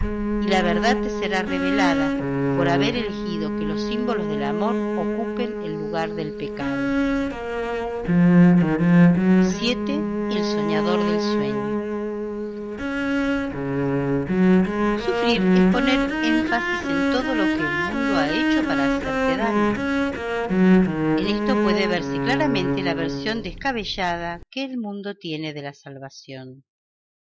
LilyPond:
\new Staff \with { instrumentName = "cello" } { \time 4/4 \tempo 4 = 82 gis2 cis'4 cis4 | gis1~ | gis4 cis'4 ais4 f8. dis16 | f8 fis8 gis2.~ |
gis4. cis'4 cis4 fis8 | gis8 ais8 fis8 cis'8 dis'8 f'8 cis'8 dis'8 | f'8 cis'8 dis'8 cis'8 c'8 gis8 cis'8 ais8 | fis8 dis8 gis4 cis2 | }